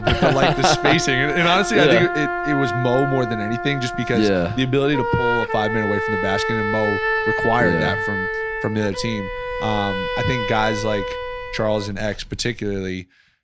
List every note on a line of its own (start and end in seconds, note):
0.00 4.90 F4
4.92 5.47 A#4
5.47 8.89 A4
8.92 11.89 B4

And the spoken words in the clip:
bit, but like the spacing and, and honestly, I think it it was Mo more than anything, just because Yeah. the ability to pull a five man away from the basket and Mo required Yeah. that from from the other team. Um, I think guys like Charles and X particularly,